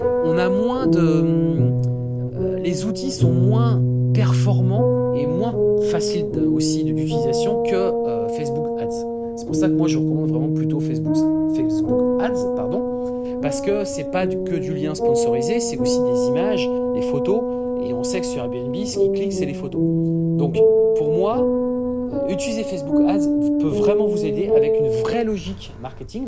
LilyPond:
\new Staff \with { instrumentName = "tuba" } { \time 4/4 \tempo 4 = 76 b4 e4 b,4 fis4 | b,2 b4 gis4 | dis4 ais2. | dis2 dis'4 b4~ |
b4 cis'4 fis4 ais4 | b1 | g8 fis8 e4 a4 b4 | cis'4 d'4 gis4 a4 | }